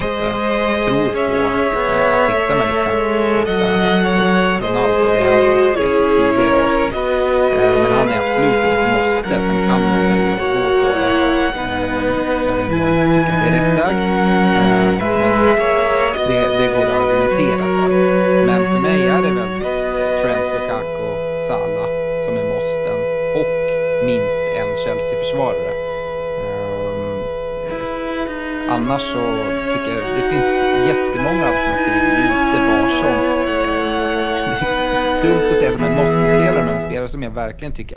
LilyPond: <<
  \new Staff \with { instrumentName = "violin" } { \time 4/4 \tempo 4 = 52 dis''4 e''2 fis''4 | dis''4 cis''4 dis''4 f''4 | fis''2. gis''4 | fis''4 e''4 dis''4 cis''4~ |
cis''4 dis''4 e''2~ | e''1~ | e''2 fis''4 gis''4~ | gis''4 fis''2 e''4 | }
  \new Staff \with { instrumentName = "violin" } { \time 4/4 c''4 cis''2 dis''8 cis''8 | c''4 gis'8 ais'8 b'2 | ais'4 cis''4 b'2 | ais'4 b'8 cis''8 dis''8 b'8. ais'16 b'8 |
cis''4 b'2.~ | b'1~ | b'4 cis''4~ cis''16 b'4.~ b'16 | cis''2 b'8 a'8 gis'4 | }
  \new Staff \with { instrumentName = "viola" } { \time 4/4 gis'2 a'2 | gis'8 fis'8 e'4 fis'4 gis'4 | cis'4 fis'8 e'8 dis'4 e'8 dis'8 | cis'4 gis'4 fis'2~ |
fis'2 gis'2~ | gis'1~ | gis'2 fis'4 e'4~ | e'2 dis'4 b4 | }
  \new Staff \with { instrumentName = "cello" } { \time 4/4 gis4 cis'8 b8 a8 gis8 fis4 | gis4 cis'4 b8 a8 gis4 | fis4 ais4 b4 e4 | fis4 gis8 ais8 b4 fis4~ |
fis4 b4 e2~ | e1 | e'8 dis'8 cis'4 dis'4 e'8 dis'8 | cis'8 b8 a4 b4 e4 | }
>>